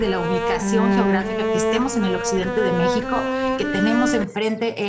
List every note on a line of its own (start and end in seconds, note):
0.02 0.60 A#3
0.60 1.21 G3
1.21 1.82 A3
1.82 2.42 A#3
2.44 3.02 B3
3.02 3.60 C4
3.60 4.21 D4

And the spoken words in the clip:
de la ubicación geográfica que estemos en el occidente de México, que tenemos enfrente